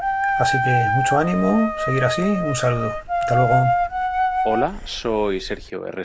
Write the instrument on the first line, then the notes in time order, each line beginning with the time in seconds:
flute
0.00 G5
1.20 D#5
3.07 F5
3.88 F#5